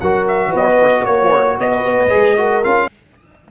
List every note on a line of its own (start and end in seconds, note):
0.00 0.54 F#3
0.00 2.09 F#4
0.00 0.50 A#4
0.00 0.26 F#5
0.28 0.54 E5
0.50 1.06 B3
0.50 1.03 B4
0.50 1.04 D#5
1.04 1.58 A#3
1.04 1.57 C#5
1.04 1.58 C#5
1.59 2.11 B3
1.59 2.38 B4
1.59 2.63 D#5
2.09 2.64 G#3
2.09 2.35 G#4
2.36 2.63 F#4
2.36 2.88 A#4
2.63 2.88 C#4
2.63 2.88 F4
2.63 2.88 F5